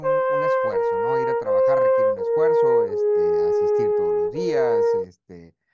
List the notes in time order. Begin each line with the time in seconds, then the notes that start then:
0.02 C5
0.72 A#4
1.44 C5
2.17 A#4
2.88 G#4
4.34 A#4